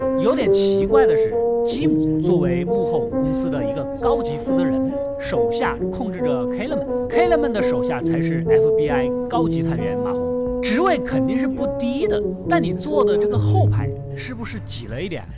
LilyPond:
\new Staff \with { instrumentName = "tuba" } { \time 4/4 \tempo 4 = 135 c'4 g4 a4 ais4 | dis4 f4 ais4 c'4 | cis'4 ais4 c'4 cis'4 | ais4 fis4 b4 cis'8 b8 |
ais4 b4 e4 a4 | b4 e4 b2~ | b4 c'4 cis'4 gis8 fis8 | e8 fis8 gis4 gis,4 cis4 | }